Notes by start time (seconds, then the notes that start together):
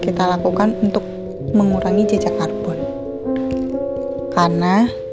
0.00 F3
0.50 F#3
1.40 C#3
1.84 G#3
2.77 C#4
3.24 C4
3.71 C#4